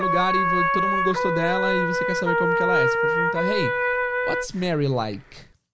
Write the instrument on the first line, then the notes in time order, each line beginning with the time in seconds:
trumpet
0.00 C#5
1.14 B4
2.25 A#4
3.34 B4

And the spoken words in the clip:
lugar e todo mundo gostou dela e você quer saber como que ela é. Você pode perguntar, hey, what's Mary like?